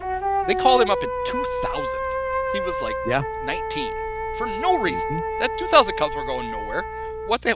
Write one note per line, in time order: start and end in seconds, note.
0.00 0.19 F#4
0.21 0.42 G4
0.43 0.86 F#4
0.87 1.73 B4
1.73 3.16 C5
3.20 7.32 A4